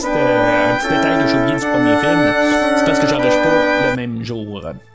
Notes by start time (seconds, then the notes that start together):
0.00 B3 D4 B4 G5
0.82 C#4 E4 A4
1.60 D4 F#5
2.59 C#4
3.17 B3 B4 G5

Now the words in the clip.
euh, un petit détail que j'ai oublié du premier film. C'est parce que j'enregistre pas le même jour.